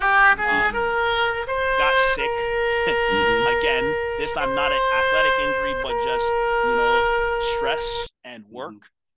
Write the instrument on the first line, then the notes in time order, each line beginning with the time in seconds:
oboe
0.00 G4
0.37 G#4
0.73 A#4
1.47 C5
2.17 A#4
4.39 C5
5.87 A#4